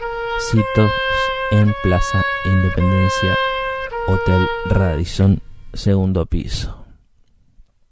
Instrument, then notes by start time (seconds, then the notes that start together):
oboe
0.00 A#4
0.56 C5
1.66 C#5
2.78 C5
3.90 A#4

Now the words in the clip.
citos en Plaza Independencia, Hotel Radisson, segundo piso.